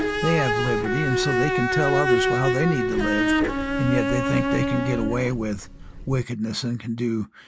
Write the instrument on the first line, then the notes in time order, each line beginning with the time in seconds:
cello
0.00 G#4
0.84 F#4
3.00 D#4
3.47 C#4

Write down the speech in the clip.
they have liberty, and so they can tell others how they need to live, and yet they think they can get away with wickedness and can do